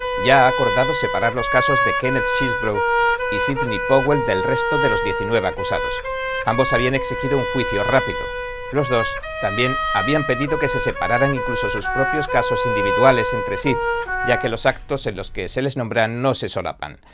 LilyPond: \new Staff \with { instrumentName = "oboe" } { \time 4/4 \tempo 4 = 132 b'2. cis''4~ | cis''8 b'4. ais'4 b'8. ais'16 | b'4 ais'2.~ | ais'16 b'4 c''4 cis''4 b'8.~ |
b'2.~ b'16 cis''8.~ | cis''16 dis''2~ dis''8. b'4 | cis''4 b'4 fis'4 b'4~ | b'2 ais'4 fis'4 | }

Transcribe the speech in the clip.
ya ha acordado separar los casos de Kenneth Chisbrough y Sidney Powell del resto de los 19 acusados. Ambos habían exigido un juicio rápido. Los dos también habían pedido que se separaran incluso sus propios casos individuales entre sí, ya que los actos en los que se les nombra no se solapan.